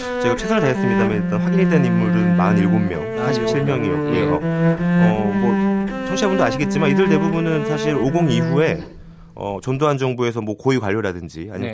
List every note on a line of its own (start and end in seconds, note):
0.00 0.37 B3
0.39 0.74 A3
0.74 1.10 G3
1.10 2.93 F3
2.94 3.67 A3
3.68 4.41 D3
4.41 4.77 E3
4.78 5.14 F3
5.14 5.87 G3
5.90 6.60 C4
6.60 7.33 G3
7.33 8.06 A3
8.07 8.80 E3